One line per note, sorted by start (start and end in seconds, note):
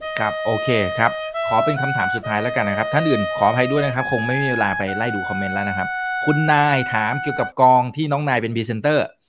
0.00 1.33 D#5
1.33 1.75 E5
1.75 2.19 F#5
2.22 3.95 D#5
3.95 4.83 G#5
4.86 7.51 F#5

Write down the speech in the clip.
ครับโอเคครับขอเป็นคำถามสุดท้ายแล้วกันนะครับ ท่านอื่นขออภัยด้วยนะครับ คงไม่มีเวลาไปไล่ดูคอมเมนต์แล้วนะครับคุณนายถามเกี่ยวกับกองที่น้องนายเป็นพรีเซนเตอร์